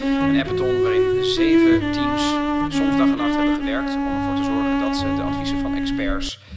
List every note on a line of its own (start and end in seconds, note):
0.00 0.43 C#4
0.46 1.36 F#4
1.36 1.80 E4
1.80 2.70 D4
2.71 3.16 C#4
3.18 3.60 D4
3.60 6.29 C#4